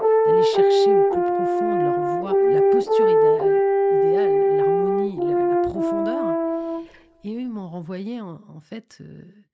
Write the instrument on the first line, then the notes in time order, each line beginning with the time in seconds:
horn
0.00 A4
0.54 G4
1.12 F4
2.28 G4
2.86 A4
3.40 G4
5.17 F4
5.74 E4